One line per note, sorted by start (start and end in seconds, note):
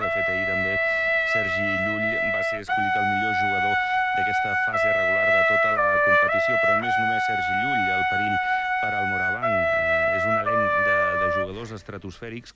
0.00 2.61 E5
2.68 4.72 F#5
4.72 5.76 E5
5.76 6.28 D5
6.28 6.80 E5
6.82 9.41 F#5
9.41 10.44 E5
10.44 11.49 D5